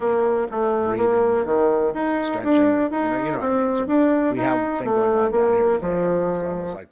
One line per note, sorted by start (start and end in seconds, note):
0.00 0.47 A#3
0.51 0.97 A3
0.97 1.45 A#3
1.45 1.93 D#3
1.94 2.42 D#4
2.43 2.90 D4
2.90 3.39 D#4
3.40 3.87 C4
3.87 4.35 D4
4.36 4.84 D#4
4.84 5.31 A3
5.31 5.79 A#3
5.81 6.77 F3